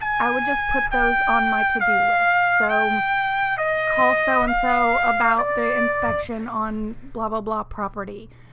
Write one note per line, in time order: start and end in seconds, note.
0.00 0.90 G#5
0.90 1.80 G5
1.80 2.69 F5
2.69 3.57 G5
3.57 4.47 D#5
4.47 5.36 F5
5.37 6.26 D5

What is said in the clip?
I would just put those on my to do list. So call so and so about the inspection on blah blah blah property.